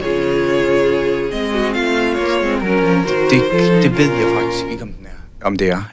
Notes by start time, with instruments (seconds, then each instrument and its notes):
0.00 cello C#3, viola F4, violin G#4 C#5
1.30 cello G#3, viola C4, violin D#5
1.53 violin F#4
1.73 cello A3, violin F4 F5
2.13 cello A#3, violin C#5
2.20 viola A#3
2.40 cello G#3, viola C4
2.59 cello F#3, viola C#4, violin A#4
2.81 cello F3
3.05 cello D#3, viola F#4, violin C5
3.50 cello F3, viola F4, violin A4
3.71 viola D#4
3.90 cello A#2, viola C#4, violin F4 A#4